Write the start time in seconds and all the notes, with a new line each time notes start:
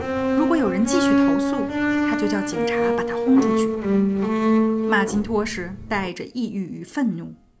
0.00 C4
0.85 C#4
1.68 D4
2.52 A#3
3.40 A3
3.82 G3
4.23 A3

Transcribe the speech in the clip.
如果有人继续投诉，他就叫警察把他轰出去。马金托什带着抑郁与愤怒，